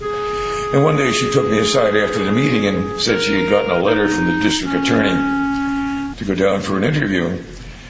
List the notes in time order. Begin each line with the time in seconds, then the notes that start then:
0.00 G#4
3.06 A#4
3.84 D#4
4.63 C#4